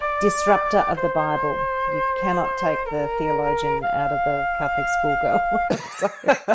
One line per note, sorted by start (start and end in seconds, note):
0.00 0.94 D5
0.96 2.85 C5
2.85 3.81 A#4
3.81 5.71 F5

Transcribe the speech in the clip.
disruptor of the Bible. You cannot take the theologian out of the Catholic schoolgirl.